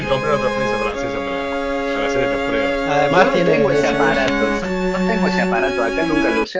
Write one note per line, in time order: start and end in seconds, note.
0.00 0.93 G#3
0.00 3.66 G#4
0.00 0.93 C5
0.00 0.92 G#5
0.93 3.69 C#4
0.93 6.23 C#5
0.93 3.70 F5
3.66 4.15 A3
3.66 4.58 C#4
3.66 4.62 F#5
4.16 4.62 G#3
4.62 5.54 F#3
4.62 6.01 F#4
4.62 5.54 A5
5.54 6.44 C#4
5.54 6.44 G#5
6.01 6.44 E4
6.24 6.44 B4